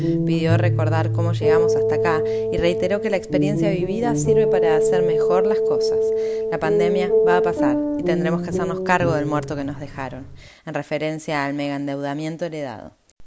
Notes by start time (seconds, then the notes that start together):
0.00 E3
0.47 A2
1.41 A3
3.29 D3
3.53 E3
3.79 F#3
4.00 D3
4.25 A3
6.62 G#3
7.08 A3
7.56 D4
8.02 F3
8.51 F#3
9.00 C#3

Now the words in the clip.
Pidió recordar cómo llegamos hasta acá y reiteró que la experiencia vivida sirve para hacer mejor las cosas. La pandemia va a pasar y tendremos que hacernos cargo del muerto que nos dejaron, en referencia al mega endeudamiento heredado.